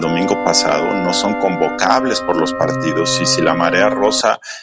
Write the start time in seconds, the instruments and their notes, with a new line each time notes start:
0.00 tuba B3, trombone D4, horn G4, trumpet F5
1.82 tuba C4, trombone C4, trumpet D#5
2.59 tuba C3
3.44 tuba C4